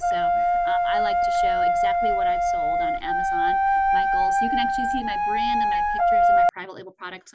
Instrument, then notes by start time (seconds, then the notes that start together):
flute
0.00 F5
3.00 G5
4.99 G#5
5.99 F5